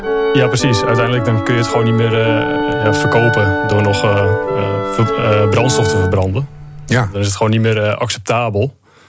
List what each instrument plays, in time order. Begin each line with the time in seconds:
0.00 tuba A3, trombone C#4, horn A4, oboe F#5
0.57 tuba B3, trombone D4, horn G4, oboe D5
1.12 trombone C#4, tuba C#4, horn E4, oboe E5
1.69 tuba A3, horn A4
2.23 trombone D4, tuba D4, oboe F#5
2.80 tuba D3
3.37 tuba D4
3.63 tuba C#4
3.90 tuba B3, horn B4
4.20 tuba A3
4.45 tuba G3, oboe E5
5.02 tuba A3, trombone C#4, horn A4
5.55 tuba D3, trombone A3, oboe F#5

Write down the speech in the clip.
Ja, precies. Uiteindelijk dan kun je het gewoon niet meer eh, ja, verkopen door nog eh, eh, ver- brandstof te verbranden. Ja. Dan is het gewoon niet meer acceptabel.